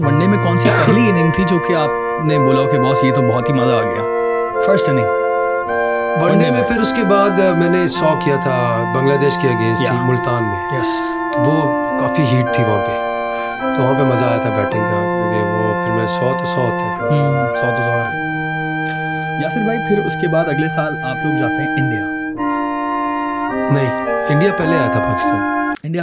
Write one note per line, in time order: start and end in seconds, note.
0.00 1.14 A#2
0.00 6.76 F4
0.00 2.27 A#4
0.00 2.28 D5
1.15 2.24 A#3
2.24 3.37 A3
2.24 3.41 C5
2.24 3.40 C5
3.40 4.51 A#3
3.40 4.53 A#4
3.40 3.96 D5
3.96 4.53 E5
4.51 5.64 A3
4.51 5.66 C5
4.51 5.67 F5
5.64 6.78 A#3
5.64 6.79 D5
5.64 7.93 G5
6.76 7.92 C4
6.76 7.90 E4
6.76 11.30 C5
7.92 10.17 F3
7.92 13.58 F4
7.92 12.45 A5
10.17 10.73 F4
10.76 11.32 E4
11.30 11.89 D4
11.30 13.56 D5
11.90 12.46 C4
12.45 13.59 A#3
12.45 14.71 G5
13.58 14.69 C4
13.58 14.72 E4
13.58 17.00 C5
14.69 16.95 F3
14.69 18.12 F4
14.69 16.97 A5
16.98 18.09 A#3
16.98 18.11 D5
16.98 17.53 F5
17.53 22.34 G5
18.09 21.20 D#3
18.09 22.36 D#4
18.09 23.49 A#4
21.20 22.33 D#4
22.36 23.49 D4
22.36 23.49 F4
22.36 24.06 A#5
23.49 24.04 C4
23.49 24.62 G4
23.49 24.05 D#5
24.04 24.61 A#3
24.04 24.61 D5
24.04 25.75 G#5
24.61 25.18 C4
24.61 25.75 F4
24.61 25.18 D#5
25.18 25.75 D4
25.18 25.75 F5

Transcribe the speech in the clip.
ون ڈے میں کون سی پہلی اننگ تھی جو کہ آپ نے بولا کہ باس یہ تو بہت ہی مزہ آ گیا؟ فرسٹ اننگ ون ڈے میں پھر اس کے بعد میں نے سو کیا تھا بنگلہ دیش کے اگینسٹ تھی ملتان میں. یس تو وہ کافی ہیٹ تھی وہاں پہ. تو وہاں پہ مزہ آیا تھا بیٹنگ کا کیونکہ وہ پھر میں سو تو سو ہوتا ہے پھر. سو تو سو ہے. یاسر بھائی پھر اس کے بعد اگلے سال آپ لوگ جاتے ہیں انڈیا نہیں انڈیا پہلے آیا تھا پاکستان انڈیا